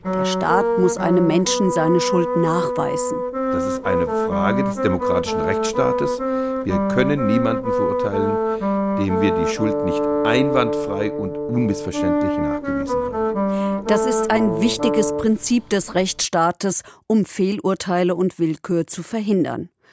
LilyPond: \new Staff \with { instrumentName = "bassoon" } { \time 4/4 \tempo 4 = 126 fis4 ais4 fis4 b4~ | b2. c'4 | b8 a8 g4 c'8 b8 a4 | b4 c'4 g4 c'4 |
b4 a4 g4 a4 | d1~ | d4 d'4. cis'8 b8 a8 | g4 a4 a,4 d4 | }